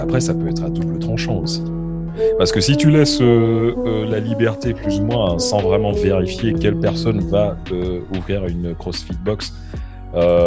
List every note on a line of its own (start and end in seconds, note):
0.00 2.14 E3
2.16 2.70 A3
2.70 3.22 D4
3.22 3.75 A#3
3.75 4.27 B3
4.27 4.80 C#4
4.83 5.08 D4
5.08 5.35 C#4
5.36 5.60 B3
5.60 5.87 A3
5.90 6.17 G#3
6.17 6.43 F#3
6.43 7.50 E3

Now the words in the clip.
Après, ça peut être à double tranchant aussi. Parce que si tu laisses euh, euh, la liberté plus ou moins hein, sans vraiment vérifier quelle personne va euh, ouvrir une CrossFit box,